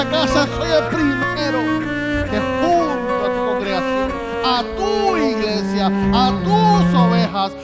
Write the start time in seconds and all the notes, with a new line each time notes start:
0.00 C4
0.45 A#3
0.93 F4
1.37 D#4
1.83 D4
2.26 C4
2.73 B3
3.65 C4
4.10 A#3
4.57 A3
5.48 G3
6.38 F3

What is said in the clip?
esta casa. Soy el primero que junto a tu congregación, a tu iglesia, a tus ovejas,